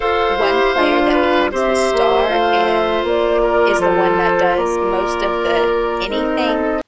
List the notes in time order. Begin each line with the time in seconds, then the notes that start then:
0.00 F4 A4 C5 F5
0.37 E4 G4
0.76 D4 F4
1.12 B4
1.51 C4 G4 C5 E5
1.92 A#3
2.28 A3 F4 F5
2.65 E5
3.03 A#3 D5
3.42 A#4
3.78 F3 A4 C5
4.56 A#3 A#4 D5
6.08 C4 D#4 D#5
6.46 A4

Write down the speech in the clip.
one player that becomes the star and is the one that does most of the anything,